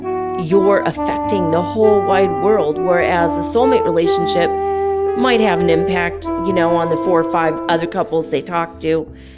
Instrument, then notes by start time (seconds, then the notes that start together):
saxophone
0.00 F#4
0.46 E4
0.92 D4
1.78 G4
2.71 F#4
3.13 D4
3.57 A4
4.00 G4
6.19 E4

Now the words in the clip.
you're affecting the whole wide world. Whereas a soulmate relationship might have an impact, you know, on the four or five other couples they talk to,